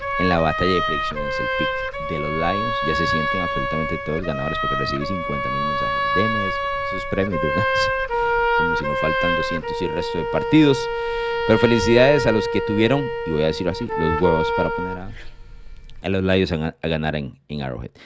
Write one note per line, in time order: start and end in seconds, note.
0.00 0.37 C#5
0.37 1.14 D#5
1.14 1.91 C5
1.92 4.22 C#5
4.22 4.99 D#5
4.99 7.30 C#5
7.31 8.08 C5
8.09 8.83 A#4
8.83 9.59 C5
9.62 13.85 A#4
13.88 14.22 A4
14.22 14.99 A#4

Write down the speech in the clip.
en la batalla de predicciones el pick de los Lions. Ya se sienten absolutamente todos ganadores porque recibí 50 mil mensajes. Deme esos premios de una vez. Como si no faltan 200 y el resto de partidos. Pero felicidades a los que tuvieron, y voy a decirlo así, los huevos para poner a, a los Lions a, ganar en, Arrowhead.